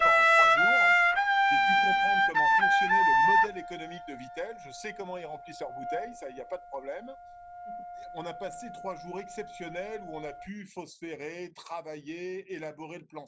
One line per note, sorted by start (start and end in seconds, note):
0.00 0.56 E5
0.56 1.15 F5
1.15 2.32 G5
2.34 2.61 A5
2.61 2.89 G5
2.89 3.47 A5
3.47 10.46 F5